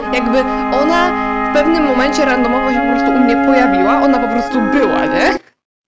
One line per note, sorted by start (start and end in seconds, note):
0.00 2.73 G#3
0.00 2.69 C4
0.00 5.37 G#4
0.00 2.69 D#5
2.69 4.48 C#4
2.69 4.47 F5
2.75 4.49 C#4
4.47 5.37 C4
4.47 5.37 D#4
4.47 5.36 G#5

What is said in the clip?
Jakby ona w pewnym momencie randomowo się po prostu u mnie pojawiła, ona po prostu była, nie?